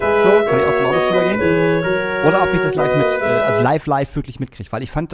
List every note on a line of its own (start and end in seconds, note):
0.00 0.47 G#3
0.00 0.46 G#4
0.00 0.45 B4
0.00 0.89 E5
0.46 0.89 A#3
0.46 1.36 F#4
0.46 1.12 C#5
0.89 1.35 B3
0.89 1.35 D#5
1.12 1.81 B4
1.36 1.83 E3
1.36 1.82 G#4
1.36 2.75 C#5
1.83 2.75 F#3
1.83 3.23 F#4
1.83 2.74 A#4
2.76 2.98 B3
2.76 3.65 B4
2.76 3.19 D#5
2.98 3.20 A#3
3.19 3.65 G#3
3.19 3.65 G#4
3.19 3.65 E5